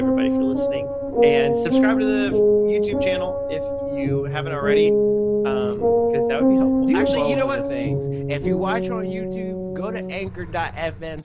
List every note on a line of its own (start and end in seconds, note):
0.00 0.54 C4
0.54 1.13 C#4
1.15 1.69 A#3
1.69 2.27 C4
2.31 2.89 G#3
2.92 4.05 C#4
4.05 4.61 C#3
4.61 5.78 G#3
5.80 6.39 A#3
6.39 6.97 C4
6.99 7.84 C#4
7.84 8.43 C#3
8.43 10.18 F#3